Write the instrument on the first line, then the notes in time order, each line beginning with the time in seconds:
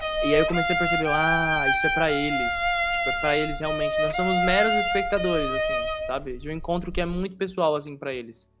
violin
0.00 D#5
0.53 F5
1.04 G5
2.06 F5
3.64 D#5
4.13 F5
5.15 D#5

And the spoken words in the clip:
E aí eu comecei a perceber, ah, isso é para eles. Tipo, é pra eles realmente. Nós somos meros espectadores, assim, sabe? De um encontro que é muito pessoal, assim, para eles.